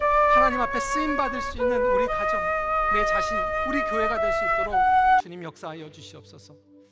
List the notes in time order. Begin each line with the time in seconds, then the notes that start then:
0.00 D5
0.49 C#5
1.58 B4
2.07 D#5
4.15 E5
4.71 F#5